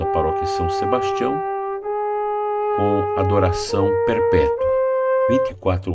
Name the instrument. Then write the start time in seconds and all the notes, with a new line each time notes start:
horn
0.00 G4
1.82 G#4
3.69 A#4
4.57 C5